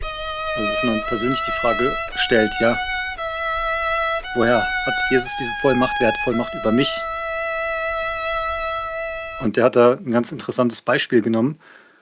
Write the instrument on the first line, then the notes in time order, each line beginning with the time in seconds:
violin
0.01 D#5
1.04 E5
2.11 F#5
3.17 E5
4.23 F#5
5.25 G#5
6.31 E5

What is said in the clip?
Also dass man persönlich die Frage stellt, ja, woher hat Jesus diese Vollmacht? Wer hat Vollmacht über mich? Und der hat da ein ganz interessantes Beispiel genommen.